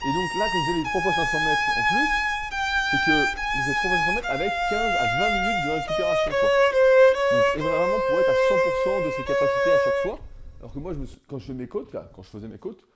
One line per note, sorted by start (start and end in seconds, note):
0.00 0.84 A#5
0.84 2.50 G#5
2.50 3.35 G5
3.36 4.21 G#5
4.23 5.87 F5
5.87 6.29 D#5
6.30 6.72 C#5
6.72 7.14 C5
7.14 7.56 C#5
7.59 9.26 C5
9.26 10.10 C#5